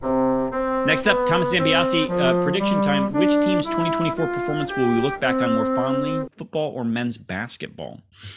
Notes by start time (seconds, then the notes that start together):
0.01 C3
0.51 C4
1.03 B3
1.57 C4
2.08 F3
2.58 G3
3.12 D4
3.64 E4
4.16 F4
4.68 G4
5.20 C4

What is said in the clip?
next up, Thomas Zambiasi. Uh, prediction time. Which team's 2024 performance will we look back on more fondly, football or men's basketball?